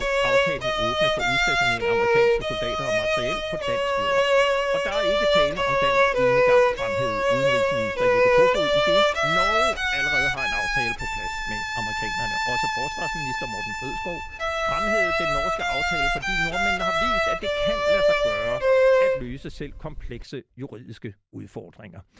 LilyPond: \new Staff \with { instrumentName = "violin" } { \time 4/4 \tempo 4 = 100 cis''4 dis''4 f''4 ais'4 | dis''2 cis''2~ | cis''16 d''4 cis''4 b'4 cis''8.~ | cis''4~ cis''16 b'4 d''4 e''8.~ |
e''16 fis''4 gis''4 a''4.~ a''16~ | a''1 | e''2 f''4 g''8 f''8 | e''4 d''2 c''4 | }